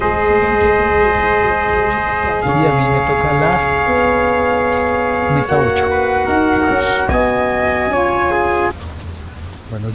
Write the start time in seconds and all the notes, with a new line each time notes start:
0.00 G#3 G#4 C5 D#5
2.42 C#3 C#5 F5
3.86 B3
5.47 A#3 F#4 F#5
5.90 B4
6.26 D#4 A#4
6.69 C#4
7.09 B3 D#5 G#5
7.87 C#4 F4 C#5
8.31 G#4